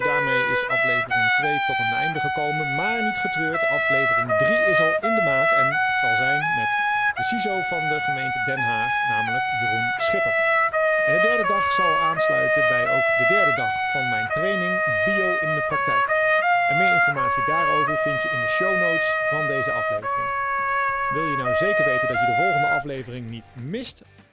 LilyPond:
\new Staff \with { instrumentName = "trumpet" } { \time 4/4 \tempo 4 = 84 b'4 e''8 fis''8 g''4 fis''4~ | fis''4 e''4 dis''4 e''4 | fis''4 gis''4 fis''2 | gis''4 fis''4 e''4 dis''4 |
cis''4 dis''4 e''4 fis''4 | dis''2 cis''8 dis''8 f''4 | cis''4 dis''2. | cis''2 dis''4 f''4 | }